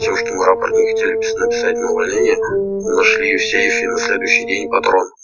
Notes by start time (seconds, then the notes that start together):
0.00 A#3
0.69 A3
1.39 A#3
2.12 A3
2.49 G3
2.82 A3
3.53 A#3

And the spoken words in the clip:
тем, что мы рапорт не хотели написать на увольнение, нашли в сейфе на следующий день патрон.